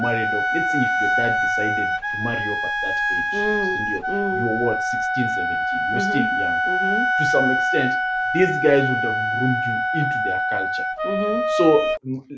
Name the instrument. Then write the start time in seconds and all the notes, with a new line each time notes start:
clarinet
0.00 F#5
2.00 G#5
4.01 F#5
10.96 D#5